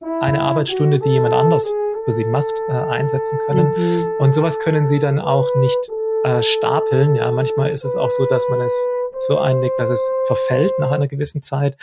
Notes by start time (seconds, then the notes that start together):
0.01 E4
0.68 F#4
1.00 A4
1.63 G#4
1.94 A4
5.21 B4
5.88 A4
7.81 B4
9.12 C5